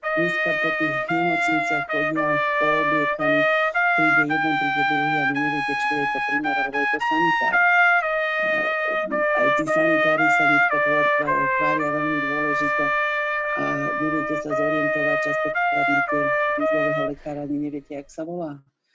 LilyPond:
\new Staff \with { instrumentName = "trumpet" } { \time 4/4 \tempo 4 = 112 dis''2 f''4. dis''8 | d''2 dis''4 f''4 | g''2 gis''2 | g''8 gis''8 ais''4 f''4 dis''4~ |
dis''4 d''4 dis''4 f''4 | d''4 c''4 d''2~ | d''2. dis''4~ | dis''4 f''4 d''4 dis''4 | }